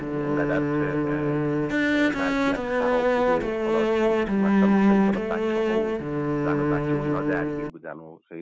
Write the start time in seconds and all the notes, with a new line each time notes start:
0.00 D3
1.69 D4
2.13 C#4
2.55 B3
3.41 A3
4.27 G3
5.15 A3
5.99 D3